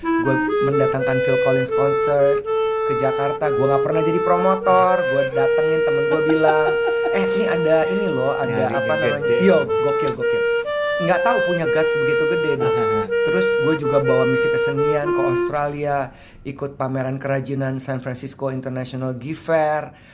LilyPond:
\new Staff \with { instrumentName = "clarinet" } { \time 4/4 \tempo 4 = 124 e'8 dis'8 gis'8 a'8 b'4. a'8~ | a'8 gis'8 a'2 gis'4 | a'4. ais'8 c''4 ais'4~ | ais'1~ |
ais'2 c''4 ais'4 | a'4 ais'4 d''4 c''4 | ais'2 a'4 ais'4~ | ais'8 a'8 ais'4. a'8 f'4 | }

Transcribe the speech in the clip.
Gue mendatangkan Phil Collins concert ke Jakarta. Gue nggak pernah jadi promotor. Gue datengin temen gue bilang, eh ini ada ini loh, ada Nyarinya apa namanya? gede. Yo, gokil gokil. Nggak tahu punya guts begitu gede dong. Terus gue juga bawa misi kesenian ke Australia, ikut pameran kerajinan San Francisco International Gift Fair.